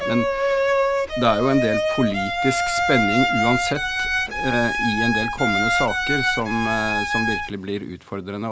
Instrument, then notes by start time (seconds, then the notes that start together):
violin
0.00 C#5
1.09 D#5
2.13 F5
3.74 F#5
4.31 G#5
5.38 F5
5.87 F#5
6.45 G#5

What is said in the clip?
Men det er jo en del politisk spenning uansett eh, i en del kommende saker som, eh, som, virkelig blir utfordrende.